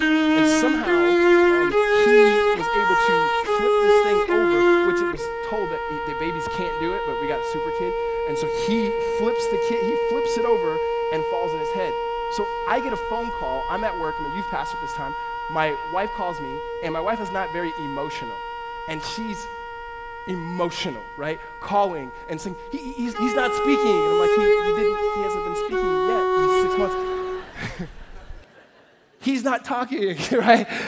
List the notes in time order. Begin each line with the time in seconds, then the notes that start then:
0.00 D#4
0.86 F4
1.71 G#4
2.59 A#4
3.46 G#4
4.28 F4
5.16 A#4
23.14 G#4
25.71 F#4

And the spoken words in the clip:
And somehow um, he was able to flip this thing over, which it was told that he, the babies can't do it, but we got a super kid. And so he flips the kid, he flips it over and falls in his head. So I get a phone call. I'm at work, I'm a youth pastor at this time. My wife calls me, and my wife is not very emotional. And she's emotional, right? Calling and saying, he, he's, he's not speaking. And I'm like, he, he didn't, he hasn't been speaking yet. He's six months. he's not talking, right?